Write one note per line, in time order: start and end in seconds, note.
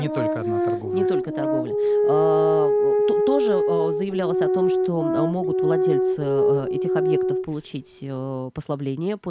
0.00 0.38 D#4
0.38 0.80 F4
0.82 1.24 F#4
1.25 1.66 D#4
1.66 4.07 G#4
4.08 4.92 F#4
4.92 5.34 E4
5.34 6.18 F#4
6.19 6.61 G#4
6.63 7.47 F#4